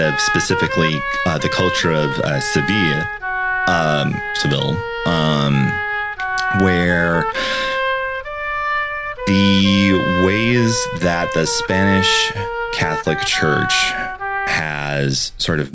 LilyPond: \new Staff \with { instrumentName = "oboe" } { \time 4/4 \tempo 4 = 131 gis'4 ais'8 c''8 cis''4 c''4 | ais'4 gis'2 fis'4~ | fis'4 gis'4 ais'2 | gis'4. fis'4. gis'8 a'8 |
c''2 d''2 | b'4 c''2 b'4 | c''4 ais'8 a'4. ais'4 | a'8 g'8 fis'2 g'4 | }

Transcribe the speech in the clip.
of specifically uh, the culture of uh, Seville, um, Seville, um, where the ways that the Spanish Catholic Church has sort of